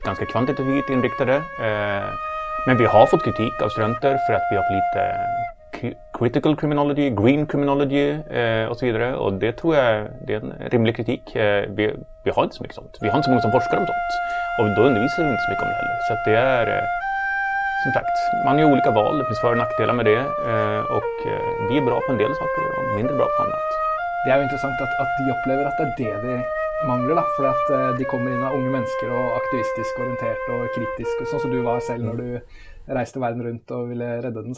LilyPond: \new Staff \with { instrumentName = "flute" } { \time 4/4 \tempo 4 = 60 cis''2 dis''2 | f''4. dis''2~ dis''8~ | dis''1~ | dis''4 f''2.~ |
f''4 g''4 f''4 dis''4 | d''4 ais'4 c''4 d''8 dis''8 | f''2 dis''4 d''4 | cis''8 c''2~ c''8 ais'4 | }